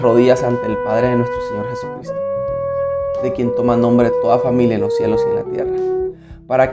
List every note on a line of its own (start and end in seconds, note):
0.00 2.03 B4
2.05 3.41 C#5
3.42 4.77 B4
4.77 5.43 A#4
5.43 6.11 F#4